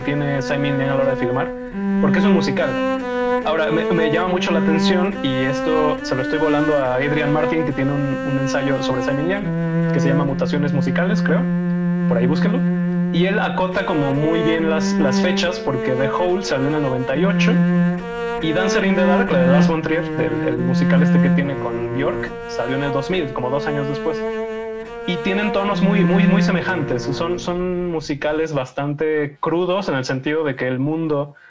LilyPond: \new Staff \with { instrumentName = "cello" } { \time 4/4 \tempo 4 = 70 b2 g4 c'8 b8 | a4 g4 c'4 d'4 | b4 c'2 e4 | f1 |
ais8 a8 g4 a4 ais4 | f4 ais8 a8 g8 f8 dis4 | f4 ais,4 ais4 a4~ | a4 ais4 f4 ais,4 | }